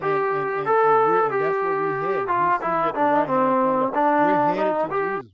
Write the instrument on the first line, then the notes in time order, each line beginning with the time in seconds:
trombone
0.01 G4
0.65 A4
1.30 G4
2.27 F4
2.61 E4
2.94 D4
3.27 C4
3.94 D4
4.56 D#4
4.90 G4